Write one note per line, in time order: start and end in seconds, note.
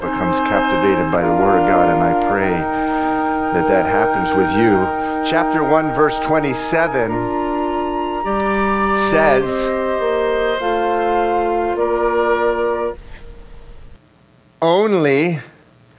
0.00 1.20 C4
0.00 1.18 D#4
0.00 1.18 C5
0.00 1.17 G#5
1.17 2.37 D4
1.17 2.36 F4
1.17 8.24 A#4
1.17 2.34 F5
2.34 3.52 D#4
2.34 7.08 D#4
2.34 6.46 G5
3.52 4.69 D#3
4.71 7.06 D#4
6.46 7.05 G#5
7.06 8.24 D4
7.06 8.23 F4
7.06 9.41 A#5
8.23 9.42 G3
8.23 10.58 G4
8.23 9.40 D5
9.40 9.99 C4
9.40 11.76 C5
9.40 10.59 D#5
9.99 10.58 A#3
10.59 11.74 A3
10.59 12.95 F4
10.59 11.76 F5
11.74 12.92 A#3
11.74 12.96 A#4
11.74 12.94 D5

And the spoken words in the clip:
becomes captivated by the Word of God, and I pray that that happens with you. Chapter 1, verse 27 says, Only